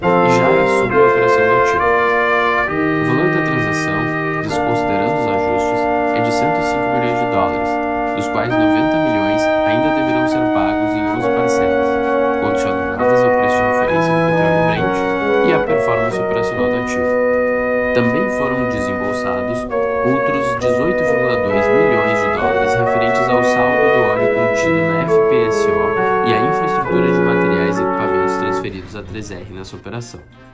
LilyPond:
<<
  \new Staff \with { instrumentName = "trumpet" } { \time 4/4 \tempo 4 = 67 f''4 c''4 d''4 dis''4~ | dis''4 f''2.~ | f''4. g''2 fis''8~ | fis''2~ fis''8 dis''4 gis''8~ |
gis''8 fis''4 e''8 dis''2~ | dis''2 cis''4 dis''4 | e''4 fis''8 e''8 dis''4 e''4 | cis''2 b'4 a'4 | }
  \new Staff \with { instrumentName = "horn" } { \time 4/4 a'8 ais'8 c''4 ais'2~ | ais'1~ | ais'1~ | ais'8 cis''2 b'4.~ |
b'8 ais'8 b'8 cis''8 ais'8 b'4.~ | b'2 cis''4 b'4~ | b'4 cis''4 b'2 | a'2 gis'4 fis'4 | }
  \new Staff \with { instrumentName = "trombone" } { \time 4/4 c'4 f'2 g'4~ | g'4 d'2.~ | d'4. dis'2~ dis'8~ | dis'8 cis'2 fis'4 e'8 |
dis'8 cis'4 fis'2~ fis'8~ | fis'1 | gis'4 fis'2 e'4~ | e'4 fis'4 cis'2 | }
  \new Staff \with { instrumentName = "tuba" } { \time 4/4 f8 g8 a4 ais4 dis4~ | dis4 ais2.~ | ais4. dis'2~ dis'8~ | dis'8 ais2 b4 e8~ |
e8 fis8 gis8 ais8 fis8 b4.~ | b2 ais4 b8 ais8 | gis4 ais4 b8 a8 gis8 e8 | a8 gis8 fis4 f4 fis4 | }
>>